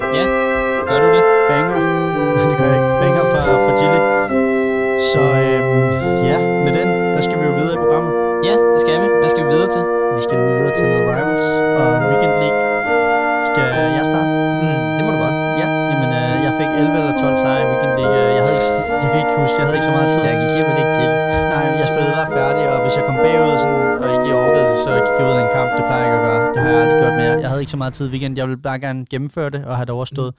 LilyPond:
<<
  \new Staff \with { instrumentName = "trumpet" } { \time 4/4 \tempo 4 = 70 e''4 f''4 g''2 | f''4 e''2 f''4~ | f''4 d''2. | dis''4 fis''4 f''2 |
g''1~ | g''4 f''2 g''4~ | g''2 f''2 | dis''4 f''2 g''4 | }
  \new Staff \with { instrumentName = "horn" } { \time 4/4 c''2~ c''8 b'8 c''4 | b'4 g'2 a'4~ | a'4 f'2. | fis'8 gis'8 ais'4 c''4 ais'4~ |
ais'1 | c''2 ais'2~ | ais'2 b'4 ais'8 gis'8 | fis'4 b'4 ais'2 | }
  \new Staff \with { instrumentName = "trombone" } { \time 4/4 g'4 a'4 g'2 | d'4 c'2.~ | c'4 ais2.~ | ais4 dis'2 d'4 |
dis'1~ | dis'2 d'4 dis'4~ | dis'2. d'4 | dis'2 d'4 ais4 | }
  \new Staff \with { instrumentName = "tuba" } { \time 4/4 c'4 a4 e8 d8 c8 f8 | g4 c'4 c4 f4~ | f4 ais2. | fis8 f8 dis4 gis4 ais4 |
dis2. dis'8 d'8 | c'8 ais8 gis4 ais4 dis4~ | dis2 gis4 ais4 | b8 ais8 gis4 ais4 dis4 | }
>>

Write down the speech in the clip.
Ja, gør du det? Banger. Nej, det gør jeg ikke. Banger fra, fra Gilly. Så øhm, ja, med den, der skal vi jo videre i programmet. Ja, det skal vi. Hvad skal vi videre til? Vi skal nemlig videre til noget Rivals og Weekend League. Skal jeg starte? Mm, det må du godt. Ja, jamen øh, jeg fik 11 eller 12 sejre i Weekend League. Øh, Jeg, havde ikke, jeg kan ikke huske, jeg havde ikke så meget tid. Jeg kan simpelthen ikke til. Nej, jeg spillede bare færdig, og hvis jeg kom bagud sådan, og ikke lige orkede det, så gik jeg ud af en kamp. Det plejer jeg ikke at gøre. Det har jeg aldrig gjort, men jeg, jeg havde ikke så meget tid i weekend. Jeg ville bare gerne gennemføre det og have det overstået.